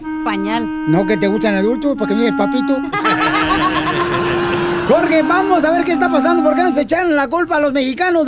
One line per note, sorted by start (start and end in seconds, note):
0.00 1.94 D#4
1.94 2.92 C#4
2.95 3.90 D#4
3.90 4.88 F4
4.89 5.62 D#4
5.64 5.88 C#4
5.88 6.87 C4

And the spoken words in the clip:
pañal. No que te gustan adultos, porque me dices papito. Jorge, vamos a ver qué está pasando. ¿Por qué nos echaron la culpa a los mexicanos?